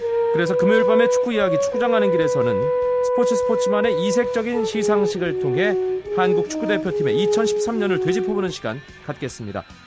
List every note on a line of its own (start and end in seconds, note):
0.00 0.42 A#4
0.42 1.28 B4
1.30 1.72 C#5
1.72 4.50 B4
4.52 4.71 A4
4.71 5.14 G#4
5.17 6.03 F#4
6.04 6.47 G#4
6.47 6.86 D#4
6.86 7.71 G#4
7.71 8.57 F#4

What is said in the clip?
그래서 금요일 밤에 축구 이야기 축구장 가는 길에서는 스포츠 스포츠만의 이색적인 시상식을 통해 한국 축구대표팀의 2013년을 되짚어보는 시간 갖겠습니다.